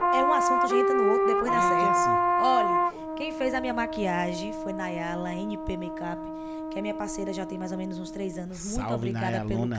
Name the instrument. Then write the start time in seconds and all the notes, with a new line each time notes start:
trombone
0.00 F4
0.69 G4
1.46 F4
2.93 D#4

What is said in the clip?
É um assunto, já entra no outro, depois dá É, que certo. é assim. Olha, quem fez a minha maquiagem foi Nayala, NP Makeup, que é minha parceira já tem mais ou menos uns três anos. Muito Salve, obrigada pelo Nayaluna.